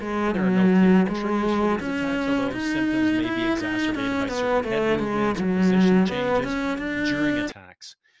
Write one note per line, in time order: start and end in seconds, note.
0.00 0.34 G#3
0.34 1.06 F#3
1.08 1.79 G#3
1.80 2.51 C#4
2.52 3.23 D#4
3.23 3.59 E4
3.59 3.94 D#4
3.94 4.28 C#4
4.28 4.64 B3
4.64 4.99 A3
4.99 5.35 G#3
5.37 6.08 F#3
6.08 6.43 B3
6.43 6.78 C#4
6.78 7.49 D4